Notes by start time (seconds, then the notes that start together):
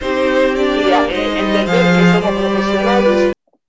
0.00 C4 D#4 G4 C5
0.55 D4 D5
0.82 A#3
1.09 G#3 D#4 C5 D#5
1.39 G3
1.66 F3 G#4 F5
2.20 G3 G4 D5
2.78 B4
3.05 F4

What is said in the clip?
Y eh, entender que somos profesionales,